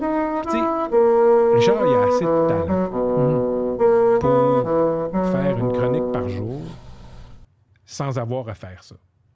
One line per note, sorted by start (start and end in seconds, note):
0.00 0.44 D#4
0.44 0.89 E4
0.90 1.77 A#3
1.77 2.20 B3
2.20 2.65 E3
2.67 2.89 F#3
2.89 3.78 B2
3.78 4.20 A#3
4.20 4.63 B3
4.63 5.07 E3
5.12 5.56 F#3
5.56 6.45 B2